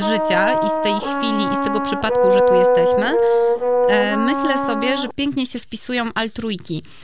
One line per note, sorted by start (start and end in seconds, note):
0.00 1.02 D#4
1.03 2.05 C#4
2.05 3.06 B3
3.07 3.58 A#3
3.58 4.07 B3
4.07 5.09 C#4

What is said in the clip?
życia i z tej chwili i z tego przypadku, że tu jesteśmy, myślę sobie, że pięknie się wpisują altruiki.